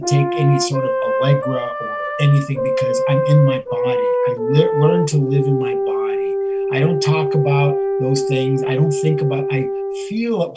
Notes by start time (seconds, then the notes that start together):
0.01 F4
0.72 C5
1.42 D5
2.54 C5
3.66 B4
4.37 A4
5.11 G4